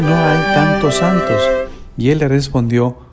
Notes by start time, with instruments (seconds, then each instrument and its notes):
0.00 cello B3, viola G4, violin D5 G5
0.44 cello G3
0.82 cello C4, violin E5
1.25 violin C5